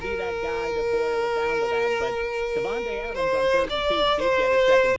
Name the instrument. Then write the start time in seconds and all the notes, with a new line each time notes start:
violin
0.00 A#4
3.14 C5
3.69 D5
4.19 C5